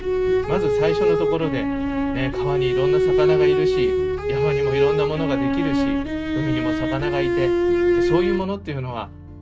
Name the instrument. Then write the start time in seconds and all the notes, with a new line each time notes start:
viola
0.00 F#4
0.43 G#4
1.40 C#4
2.33 F#4
4.17 G#4
5.15 C#4
6.05 D#4
7.01 F4